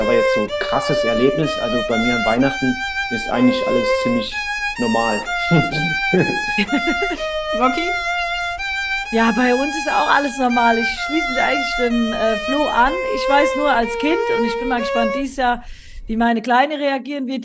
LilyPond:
\new Staff \with { instrumentName = "violin" } { \time 4/4 \tempo 4 = 126 c''4 d''2 dis''4 | f''4 g''2 c''4~ | c''4 gis''4 ais''4 f''4 | g''4 gis''4 f''4 dis''4 |
f''2 g''4 gis''4~ | gis''2 g''4 f''4~ | f''4 dis''2 c''4~ | c''4 ais'2 cis''4 | }